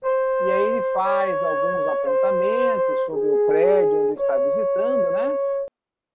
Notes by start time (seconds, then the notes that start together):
0.02 C5
1.03 C#5
2.05 C5
3.12 G#4
4.16 C#5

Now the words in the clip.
E aí ele faz alguns apontamentos sobre o prédio onde está visitando, né?